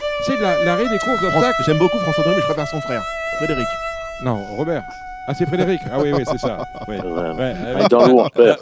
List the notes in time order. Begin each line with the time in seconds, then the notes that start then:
0.00 D5
0.84 E5
1.68 D5
2.58 E5
4.32 F#5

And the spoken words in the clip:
c'est de la- l'arrêt des courses d'obstacles. J'aime beaucoup François Drouet, mais je préfère son frère, Frédéric. Non, Robert. Ah, c'est Frédéric. Ah oui, oui, c'est ça. Euh, Ouais, On est dans l'eau, en fait.